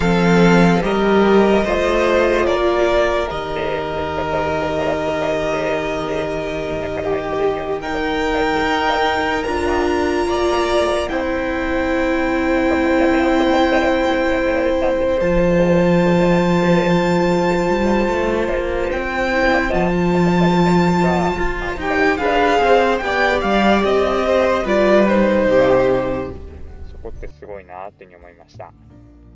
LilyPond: <<
  \new Staff \with { instrumentName = "violin" } { \time 4/4 \tempo 4 = 73 f''4 dis''2 d''4 | dis''1~ | dis''4. g''2 ais''8~ | ais''4. g''2~ g''8~ |
g''2~ g''8 a''4.~ | a''2. g''4 | a''2~ a''8 g''8 f''4 | g''8 f''8 dis''4 d''8 c''4. | }
  \new Staff \with { instrumentName = "violin" } { \time 4/4 a'4 ais'4 c''4 ais'4~ | ais'1~ | ais'8 g'4 ais'2~ ais'8~ | ais'8 d''4 c''2~ c''8~ |
c''1~ | c''1~ | c''2. b'8 c''8 | d''4. c''8 b'4 g'4 | }
  \new Staff \with { instrumentName = "viola" } { \time 4/4 c'4 g'4 f'2 | g'1~ | g'4. dis'2 f'8~ | f'4. e'2~ e'8~ |
e'2~ e'8 f'4.~ | f'2.~ f'8 e'8 | f'2~ f'8 g'8 gis'4 | g'2 f'8 dis'4. | }
  \new Staff \with { instrumentName = "cello" } { \time 4/4 f4 g4 a4 ais4 | dis1~ | dis2~ dis8 dis'4 d'8~ | d'8 ais4 c'2~ c'8~ |
c'2~ c'8 f4.~ | f4. g8 a8 ais8 c'4 | f2 f'8 dis'8 d'8 c'8 | b8 g8 c'4 g4 c4 | }
>>